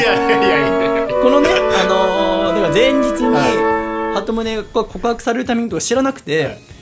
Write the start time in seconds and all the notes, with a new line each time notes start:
0.00 A#3 C#4 C#5 F#5
0.58 E5
1.05 B3 F#4 B4 D5
1.58 A3
2.12 G#3 E4 E5
2.65 D5
3.20 A3 A4 C#5